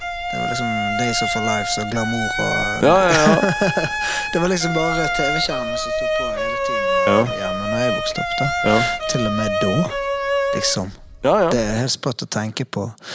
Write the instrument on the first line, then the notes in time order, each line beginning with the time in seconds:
violin
0.00 F5
1.94 F#5
2.84 G#5
4.59 F5
5.49 D#5
6.36 C#5
7.26 D#5
8.15 F5
8.99 D#5
9.89 C#5